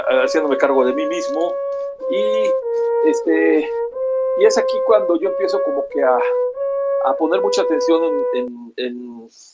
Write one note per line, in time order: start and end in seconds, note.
0.00 1.96 C#5
1.99 2.62 C5
2.62 3.24 A#4
3.24 3.57 G#4
3.58 3.90 A#4
3.92 5.21 C5
5.21 5.86 C#5
5.90 6.53 B4
6.53 7.17 C#5
7.17 8.48 B4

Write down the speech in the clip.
haciéndome cargo de mí mismo y este y es aquí cuando yo empiezo como que a, poner mucha atención en,